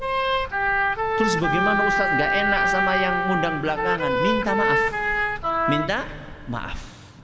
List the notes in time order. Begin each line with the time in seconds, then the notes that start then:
0.00 C5
0.50 G4
0.96 A4
1.42 G4
3.74 A4
3.98 B4
4.47 A4
4.91 G#4
5.42 E4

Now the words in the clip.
Terus bagaimana Ustadz gak enak sama yang ngundang belakangan? Minta maaf. Minta maaf.